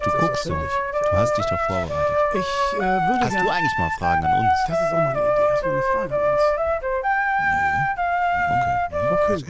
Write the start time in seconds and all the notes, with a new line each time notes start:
0.00 D5
0.49 C#5
0.93 D5
1.39 E5
1.88 D5
2.34 C#5
2.79 F#5
3.29 A5
4.01 G5
4.21 F#5
4.69 E5
5.14 D5
5.62 C5
6.10 D5
6.57 E5
6.81 C5
7.02 G5
7.96 F5
8.91 D5